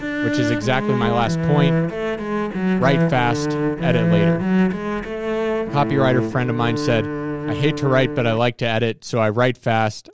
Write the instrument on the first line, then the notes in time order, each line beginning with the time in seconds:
cello
0.00 D4
0.61 G#3
1.26 E3
1.89 A3
2.18 G#3
2.54 F#3
2.82 E3
3.14 D3
3.79 E3
4.39 F#3
4.71 G#3
5.04 A3
5.67 A2
6.34 D3